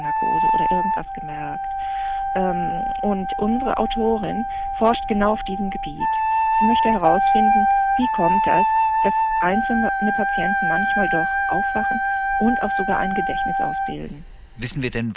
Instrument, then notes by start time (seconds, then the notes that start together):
flute
0.00 A5
0.99 G5
5.98 A5
7.01 G5
8.00 A5
9.49 G5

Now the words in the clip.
Narkose oder irgendwas gemerkt. Ähm, und unsere Autorin forscht genau auf diesem Gebiet. Sie möchte herausfinden, wie kommt das, dass einzelne Patienten manchmal doch aufwachen und auch sogar ein Gedächtnis ausbilden. Wissen wir denn,